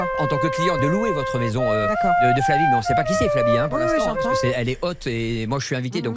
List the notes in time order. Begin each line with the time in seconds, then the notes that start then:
0.00 C5
1.56 D#5
1.94 F5
2.38 G5
2.84 F5
3.03 D#5
3.25 D5
3.70 D#5
4.14 C5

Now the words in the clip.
en tant que client, de louer votre maison euh, de, de Flavie, mais on ne sait pas qui c'est Flavie hein, pour Oui, oui, l'instant, hein, parce que c'est- elle est haute et moi je suis invité donc Mhm.